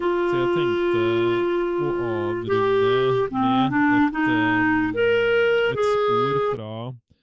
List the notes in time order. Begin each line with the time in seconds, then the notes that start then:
0.00 F4
2.46 G4
3.30 C4
3.69 D4
4.11 D#4
4.93 A#4
5.74 G#4